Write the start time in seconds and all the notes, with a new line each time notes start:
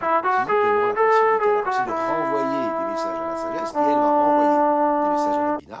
0.01 E4
0.23 F#4
0.48 G#4
0.95 A4
1.39 G#4
1.65 F#4
1.87 E4
3.73 D4